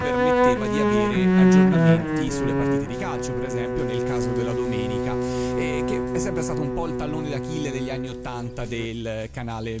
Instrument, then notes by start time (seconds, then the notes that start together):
cello
0.00 B3
0.56 G#3
1.15 F#3
1.71 E3
2.00 D#3
2.27 C#3
2.86 B2